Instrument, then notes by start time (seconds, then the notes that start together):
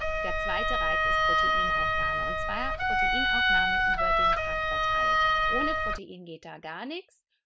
oboe
0.00 D#5
2.78 F#5
3.97 E5
4.36 D#5